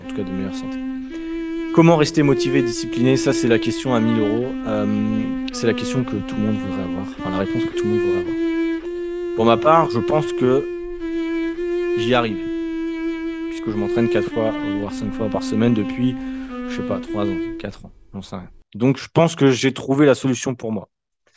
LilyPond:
\new Staff \with { instrumentName = "viola" } { \time 4/4 \tempo 4 = 109 c'2 e'2 | f'4 e'2 d'4 | c'2 b4 c'4~ | c'4 d'8 e'8 f'4 e'4 |
f'1 | e'4 f'4 e'2~ | e'4 f'4 d'4 c'4~ | c'2 b4 e'4 | }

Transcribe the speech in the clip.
en tout cas de meilleure santé. Comment rester motivé, discipliné? Ça, c'est la question à 1000 euros. c'est la question que tout le monde voudrait avoir, enfin la réponse que tout le monde voudrait avoir. Pour ma part, je pense que j'y arrive, puisque je m'entraîne quatre fois, voire cinq fois par semaine depuis, je sais pas, trois ans, quatre ans, j'en sais. Donc, je pense que j'ai trouvé la solution pour moi.